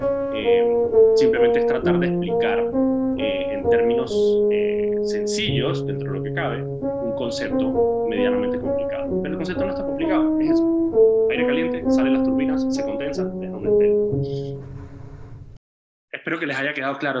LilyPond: \new Staff \with { instrumentName = "tuba" } { \time 4/4 \tempo 4 = 132 cis'4 ais4 a4 ais4 | f4 ais4 c'4 cis'4 | ais4 gis2. | cis2. cis'4~ |
cis'8 c'8 ais4 b4 cis'4 | fis4 cis'4 dis'4 e'4 | a4 b4 c'2 | cis'4 fis4 gis4 cis4 | }